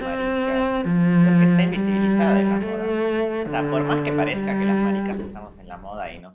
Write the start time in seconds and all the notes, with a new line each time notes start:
0.00 C4
0.85 F3
1.75 G3
2.60 A3
3.45 D3
4.32 G3